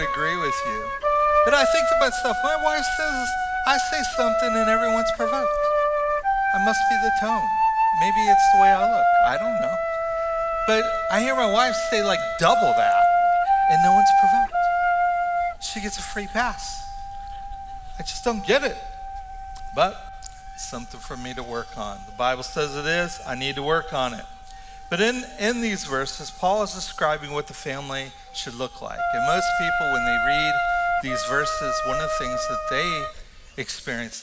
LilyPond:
\new Staff \with { instrumentName = "flute" } { \time 4/4 \tempo 4 = 58 cis''4 d''8 e''8 fis''2 | e''4 d''4 g''4 a''4 | g''8 f''8 e''2. | f''4 g''4 f''4 g''4~ |
g''1~ | g''1~ | g''1 | f''2 dis''2 | }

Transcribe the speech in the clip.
agree with you. But I think to myself, my wife says, I say something and everyone's provoked. I must be the tone. Maybe it's the way I look. I don't know. But I hear my wife say like double that, and no one's provoked. She gets a free pass. I just don't get it. But something for me to work on. The Bible says it is. I need to work on it. But in, in these verses, Paul is describing what the family should look like. And most people, when they read these verses, one of the things that they experience